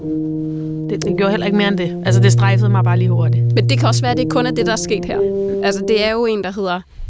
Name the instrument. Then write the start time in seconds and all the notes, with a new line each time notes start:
tuba
0.00 D#3
1.04 F3
2.05 A#2
4.06 D#3
4.58 F3
5.12 G3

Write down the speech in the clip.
det, det gjorde heller ikke mere end det. Altså, det strejfede mig bare lige hurtigt. Men det kan også være, at det kun er det, der er sket her. Altså, det er jo en, der hedder,